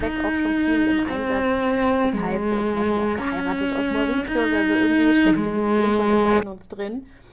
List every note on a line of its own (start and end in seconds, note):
0.00 1.06 D#4
1.08 2.12 C4
2.12 3.18 G#3
3.18 4.25 C#4
4.27 5.34 D#4
5.36 6.43 G#3